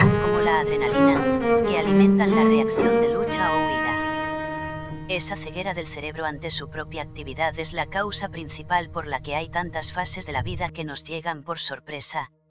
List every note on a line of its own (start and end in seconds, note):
0.00 0.92 G#3
0.92 1.15 C#4
1.17 1.40 C4
1.40 1.63 A#3
1.63 1.85 G#3
1.85 2.30 G3
2.30 2.77 A3
2.81 3.27 A#3
3.27 4.89 D#4
4.89 10.69 D#3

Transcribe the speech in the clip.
como la adrenalina, que alimentan la reacción de lucha o huida. Esa ceguera del cerebro ante su propia actividad es la causa principal por la que hay tantas fases de la vida que nos llegan por sorpresa,